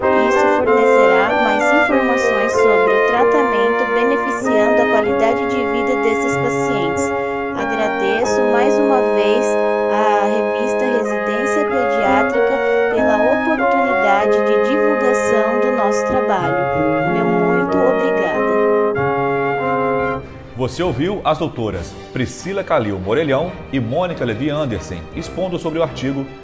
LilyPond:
<<
  \new Staff \with { instrumentName = "trumpet" } { \time 4/4 \tempo 4 = 95 c''4 f''4 g''8 f''8 dis''4 | f''8 dis''8 d''2 dis''4 | f''1 | g''4 gis''2.~ |
gis''4. dis''4 f''4 fis''8~ | fis''8 gis''4 f''4 dis''4.~ | dis''2 f''2 | dis''2 f''2 | }
  \new Staff \with { instrumentName = "horn" } { \time 4/4 g'4 c''4 d''4 c''4~ | c''4 ais'2 gis'4~ | gis'1 | ais'4 c''2.~ |
c''2~ c''8 cis''4.~ | cis''8 dis''4 cis''4 c''4.~ | c''2 cis''4 gis'4 | ais'4 gis'2. | }
  \new Staff \with { instrumentName = "trombone" } { \time 4/4 dis'8 d'8 c'4 d'4 g'4 | f'2. dis'4 | cis'1~ | cis'4 dis'2.~ |
dis'4. gis'2 ais'8~ | ais'8 dis'4 f'8 fis'8 gis'4.~ | gis'2. cis'4~ | cis'4 c'4 cis'4 c'4 | }
  \new Staff \with { instrumentName = "tuba" } { \time 4/4 c'8 b8 a4 b4 c'8 ais8 | a4 ais2 c'4 | cis'2 cis4 cis'4 | ais4 gis2.~ |
gis2~ gis8 cis'8 c'8 ais8~ | ais8 c'4 cis'4 gis4.~ | gis2 cis8 dis8 f4 | fis4 gis4 cis2 | }
>>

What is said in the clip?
Isso fornecerá mais informações sobre o tratamento, beneficiando a qualidade de vida desses pacientes. Agradeço mais uma vez à revista Residência Pediátrica pela oportunidade de divulgação do nosso trabalho. Meu muito obrigada. Você ouviu as doutoras Priscila Calil Morelhão e Mônica Levi Anderson expondo sobre o artigo